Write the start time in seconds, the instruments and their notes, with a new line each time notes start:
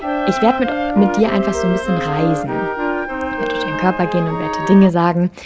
0.00 bassoon D4, clarinet C5, oboe E5, flute G5
0.33 bassoon C4
0.61 bassoon D4, oboe F5, flute F5
0.93 clarinet F4, oboe A#4
1.20 bassoon C4, clarinet G4, oboe C5, flute E5
1.52 bassoon A#3
1.83 bassoon C4, clarinet G#4, flute F5
2.16 bassoon D4
2.46 bassoon D#4, clarinet G4, oboe A#4, flute G5
2.76 bassoon D4, clarinet F4
3.06 bassoon C4, clarinet D#4, oboe C5
3.35 bassoon A#3
3.69 bassoon G#3, flute G#5
3.98 clarinet G#4
4.26 bassoon D#4, oboe C#5, flute A#5
4.59 clarinet G4